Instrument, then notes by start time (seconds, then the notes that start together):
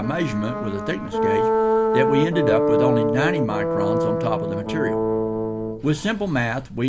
bassoon
0.00 G#3
1.11 A3
2.30 D3
3.48 E3
4.62 A2